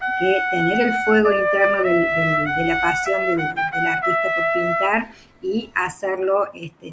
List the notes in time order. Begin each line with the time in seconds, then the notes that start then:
0.00 F#5
1.23 D5
1.84 E5
2.46 F#5
3.05 E5
3.37 F#5
3.55 G5
3.72 F#5
4.01 E5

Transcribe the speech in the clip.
Que tener el fuego interno de la pasión del, artista por pintar y hacerlo este,